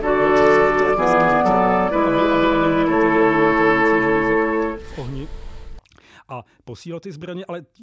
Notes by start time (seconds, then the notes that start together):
0.00 D3 F#4 A4 D5
0.95 E3 B3 G#4
1.43 F#3 A4
1.90 G#3 E4 B4
2.86 A3 A4 C#5